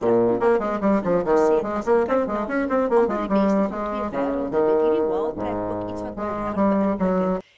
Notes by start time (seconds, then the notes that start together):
0.01 A#2
0.40 A#3
0.59 G#3
0.80 G3
1.04 F3
1.24 D#3
1.62 G#3
1.85 A#3
2.08 C4
2.26 G#3
2.47 C#4
2.69 C4
2.89 A#3
3.07 G#3
3.28 G3
3.70 G#3
4.11 C#3
4.51 D#3
5.36 G#2
6.16 G#3
6.55 G3
6.99 F#3